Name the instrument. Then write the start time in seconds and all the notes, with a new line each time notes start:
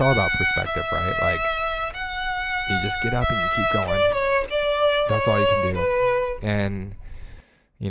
violin
0.00 F#5
0.65 E5
1.94 F#5
3.20 E5
3.87 D5
4.12 C#5
4.50 D5
5.09 C#5
5.74 B4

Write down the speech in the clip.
all about perspective, right? Like you just get up and you keep going. That's all you can do. And you